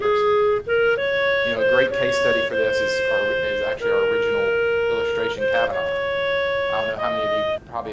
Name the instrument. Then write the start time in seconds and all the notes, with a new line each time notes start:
clarinet
0.00 G#4
0.66 A#4
0.97 C#5
1.58 C5
1.90 C#5
2.51 C5
3.80 A#4
5.37 C5
5.70 C#5
6.96 D#5